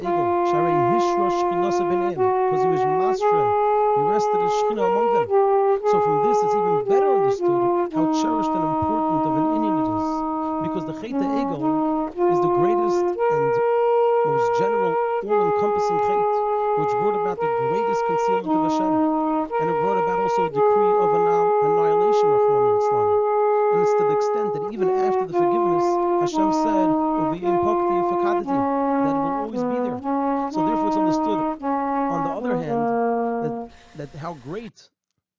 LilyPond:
\new Staff \with { instrumentName = "saxophone" } { \time 4/4 \tempo 4 = 57 f'2 fis'4 gis'4~ | gis'8 ais'8 g'8 gis'4 g'8 f'8 dis'8~ | dis'2~ dis'8 cis'8 dis'8 f'8~ | f'8 ais'2 gis'4.~ |
gis'8 ais'4 dis'4 ais'4 gis'8~ | gis'2.~ gis'8 fis'8 | f'4 dis'4 f'4 cis'4 | b8 cis'8 dis'4 cis'8. b16 ais4 | }